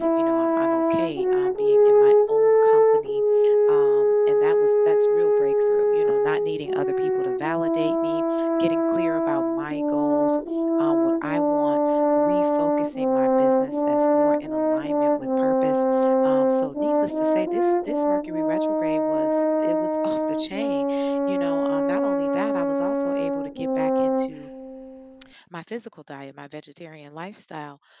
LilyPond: \new Staff \with { instrumentName = "horn" } { \time 4/4 \tempo 4 = 79 e'4. fis'8 gis'4 a'4 | gis'1~ | gis'8. fis'4 e'2~ e'16~ | e'8. d'4 e'4 d'4~ d'16~ |
d'4 c'4 d'4 dis'8 d'8 | c'2 d'8 dis'8 f'8 d'8 | dis'2. cis'4~ | cis'2. c'4 | }